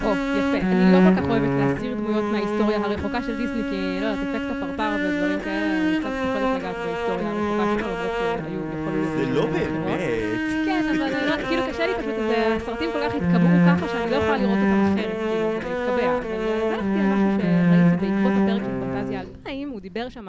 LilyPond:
\new Staff \with { instrumentName = "cello" } { \time 4/4 \tempo 4 = 100 cis'4 fis4 cis4 gis4~ | gis4 cis'2. | d'4 dis'4 c'4 ais4 | gis4 ais4 dis2~ |
dis4 dis'4. d'8 c'8 ais8 | a4 ais4 f4 ais8 a8 | g4 a4 b4 a4 | g4 f4 g4 c4 | }